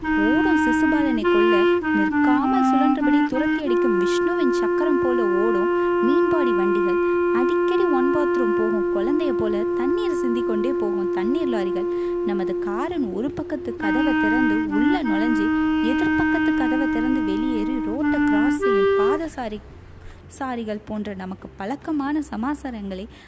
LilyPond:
\new Staff \with { instrumentName = "clarinet" } { \time 4/4 \tempo 4 = 100 dis'2 f'4 dis'8 d'8 | c'4 d'8 dis'8 f'2~ | f'1~ | f'1~ |
f'1~ | f'2. dis'4~ | dis'8 d'8 dis'2.~ | dis'2 d'4 g'4 | }